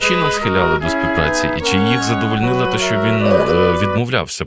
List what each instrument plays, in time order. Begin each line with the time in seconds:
0.00 bassoon G#3, clarinet G#4, oboe B4, flute D#5
0.41 clarinet F#4, oboe A#4
0.80 bassoon C#4, clarinet E4, oboe G#4, flute E5
1.22 bassoon B3, clarinet D#4
1.59 bassoon A#3, clarinet C#4, oboe C#5, flute F#5
1.98 bassoon G#3
2.39 bassoon F#3, clarinet F#4, oboe B4
2.79 oboe A#4, flute E5
3.18 bassoon B3, oboe B4, flute D5